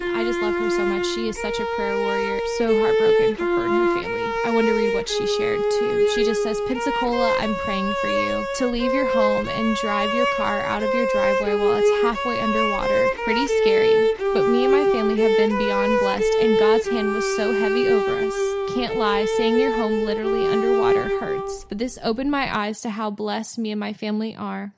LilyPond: \new Staff \with { instrumentName = "violin" } { \time 4/4 \tempo 4 = 89 f'2 ais'2 | a'4 f'4 ais'4. gis'8~ | gis'2 ais'8 c''8 cis''4~ | cis''4 c''4 cis''2 |
c''4 gis'4 cis''4 c''8 ais'8 | a'4 g'4. a'8 b'4 | a'4 g'2. | a'2 g'2 | }